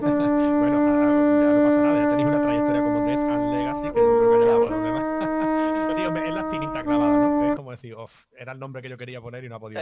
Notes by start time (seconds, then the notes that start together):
0.00 D4
3.94 A#3
4.68 D#4
6.84 D4